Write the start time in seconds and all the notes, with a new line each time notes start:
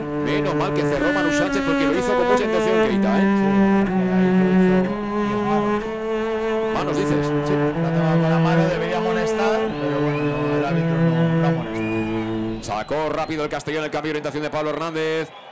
0.00 D3
0.99 D4
1.46 C#4
1.94 B3
2.41 A3
2.89 G3
3.88 F#3
4.87 G#3
5.81 A3
6.80 D3
7.74 E3
8.74 A3
9.70 D3
10.68 E3
11.62 A2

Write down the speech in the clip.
Menos mal que cerró Manu Sánchez porque lo hizo con mucha intención Keita, ¿eh? Sí, la verdad que ahí lo hizo y es manos. Manos dices. Sí, la toma con la mano, debería amonestar, pero bueno, no, el árbitro no, no amonesta. Sacó rápido el Castellón el cambio de orientación de Pablo Hernández.